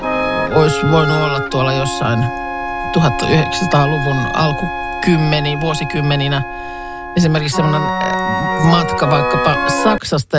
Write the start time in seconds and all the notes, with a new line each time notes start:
0.00 C4 D#4 D#5 G#5
0.50 C#4 G#4 C#5 F5
1.49 F4 G#5
7.51 F#3 F#4 A#5
8.49 A#4
9.01 B3 D#5 G#5
9.49 C#4 F4 C#5
9.75 B4